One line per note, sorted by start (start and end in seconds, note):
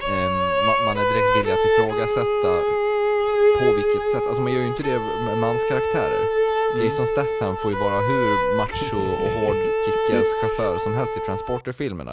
0.00 0.95 C#5
0.95 1.43 B4
1.44 1.89 A4
1.89 4.79 G#4
4.82 7.72 A4
7.72 8.68 B4
8.71 11.61 A4